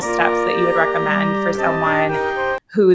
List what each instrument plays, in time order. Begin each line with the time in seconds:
0.00 double bass A#3, clarinet F4 A#5, saxophone D5
0.51 clarinet G4
1.04 double bass G3
1.56 double bass C4, saxophone D#5, clarinet A5
1.83 double bass D4
2.07 double bass D#4, saxophone A#4, clarinet G5
2.34 saxophone C5